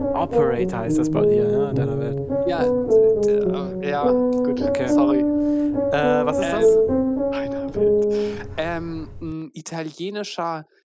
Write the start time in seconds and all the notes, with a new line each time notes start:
0.00 C#4
0.31 A#3
0.57 F#3
0.85 D#3
1.14 G#3
1.72 C#3
2.29 C#4
2.58 B3
2.88 A3
3.15 G#3
3.43 F#3
4.02 B3
4.60 C#4
4.87 D4
5.74 C#4
6.02 B3
6.29 C#4
6.58 A3
6.88 C4
7.16 C#4
7.75 G#3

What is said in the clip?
Operator heißt das bei dir, ne? In deiner Welt. Ja, ja, gut. Okay. Sorry. Äh, was ist das? Ähm, Meiner Welt. Ähm, ein italienischer